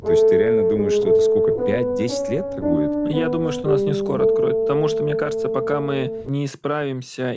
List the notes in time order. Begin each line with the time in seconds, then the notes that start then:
0.04 A3
0.77 G#3
1.05 A3
1.57 B3
2.08 C#4
2.61 D4
3.13 B3
3.64 G3
4.16 A3